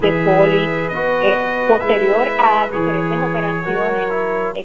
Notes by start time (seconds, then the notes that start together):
0.00 E3 G#4 B4 E5
0.88 B3 F#4 D#5
1.79 G#3 E4 E5
2.71 E3 G#4 C#5
3.64 F#3 F#4 A#4
4.10 E4